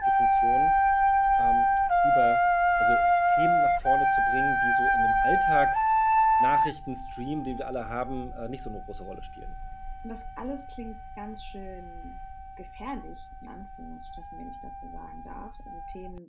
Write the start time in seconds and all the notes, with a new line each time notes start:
0.00 G5
1.89 F5
3.83 G5
5.73 A5
6.68 G5